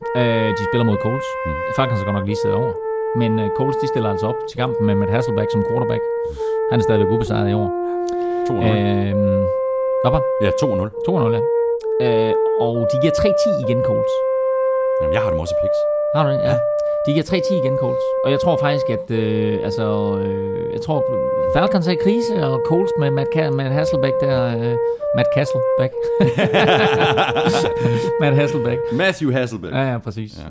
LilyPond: \new Staff \with { instrumentName = "horn" } { \time 4/4 \tempo 4 = 66 ais'4 c''4. ais'8 a'4~ | a'4 ais'2 a'4 | f'2 c''2 | ais'4 a'4 d''4 c''4~ |
c''4 d''2 c''4~ | c''4 ais'2 c''4 | ais'2 c''4 ais'8 d''8 | c''8 ais'8 a'4 ais'2 | }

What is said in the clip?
Øh, de spiller mod Colts. Mm. Falcons er godt nok lige siddet over. Men øh, Colts, de stiller altså op til kampen med Matt Hasselback som quarterback. Han er stadigvæk ubesejret i år. 2-0. Øh, hvad? Ja, 2-0. 2-0, ja. Øh, og de giver 3-10 igen, Colts. Jamen, jeg har dem også i picks. Har du det? Ja. ja. De giver 3-10 igen, Colts. Og jeg tror faktisk, at øh, altså, øh, jeg tror, Falcons er i krise, og Colts med Matt, Ka- Matt Hasselbeck der, øh, Matt Castleback. Matt Hasselbeck. Matthew Hasselbeck. Ja, ja, præcis.